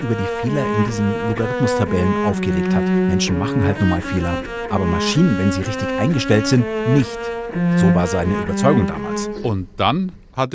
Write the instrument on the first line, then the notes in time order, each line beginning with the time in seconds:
cello
0.00 A#3
0.47 G#3
0.88 A#3
1.39 B3
1.87 G#3
2.32 F#3
3.30 C#3
3.75 D#4
4.03 C#4
4.20 C4
4.45 A#3
4.69 G#3
5.15 C#4
5.64 C4
6.11 C#4
6.58 A3
7.02 A#3
7.54 F3
8.00 A#3
8.23 G#3
8.47 G3
8.95 G#3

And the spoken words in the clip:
über die Fehler in diesen Logarithmustabellen aufgeregt hat. Menschen machen halt nun mal Fehler, aber Maschinen, wenn sie richtig eingestellt sind, nicht. So war seine Überzeugung damals. Und dann hat